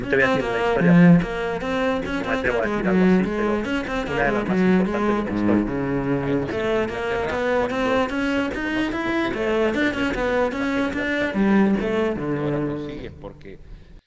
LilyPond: \new Staff \with { instrumentName = "cello" } { \time 4/4 \tempo 4 = 148 cis'8 c'8 ais4 f4 ais4 | c'4 cis'8 c'8 ais8 gis8 fis4 | gis4 cis'8 c'8 ais8 gis8 fis4 | gis4 gis,4 cis2 |
a4 ais4 b4 c'4 | cis'4 dis'4 e'4 a4 | d'8 cis'8 b4 cis'4 d'4 | g4 a4 d2 | }